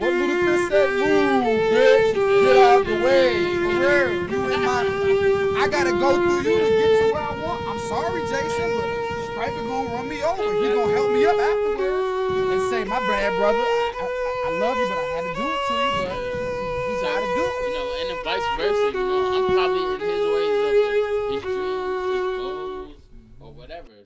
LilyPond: \new Staff \with { instrumentName = "violin" } { \time 4/4 \tempo 4 = 84 f'4 g'4 a'4 g'4 | f'2 g'2 | f'4 a'4 ais'2~ | ais'2~ ais'8 gis'4.~ |
gis'8 fis'4. b'8 ais'4 b'8~ | b'4. cis''4 b'4.~ | b'4. ais'8 gis'8 fis'4. | gis'2 fis'2 | }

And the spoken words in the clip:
What Ludacris say? Move, bitch. Get Get, out out the the way. way, For real. You in my. I gotta go through you to get to where I want. I'm sorry, Jason, but Striker gonna run me over. He gonna help me up afterwards and say, "My bad, brother. I I, I love you, but I had to do it to you. But Yeah. he, he So, gotta do it." You know, and then vice versa. You know, I'm probably in his ways of uh, his dreams, his goals, Mm-hmm. or whatever.